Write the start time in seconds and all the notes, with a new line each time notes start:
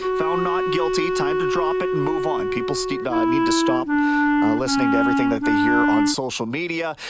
0.00 F#4
3.08 E4
3.84 D4
4.62 C#4
5.39 D4